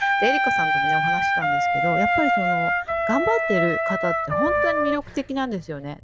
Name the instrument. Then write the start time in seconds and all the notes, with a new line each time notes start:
trumpet
0.00 G5
1.41 F5
2.87 E5
4.29 D5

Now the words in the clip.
でエリカさんともねお話したんですけどやっぱりその頑張ってる方って本当に魅力的なんですよね。